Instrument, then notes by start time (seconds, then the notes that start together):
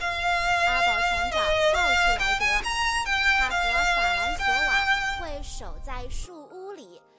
violin
0.00 F5
1.31 D#5
1.74 F5
2.19 G5
2.40 G#5
2.64 A#5
3.05 G5
3.50 F5
4.38 G5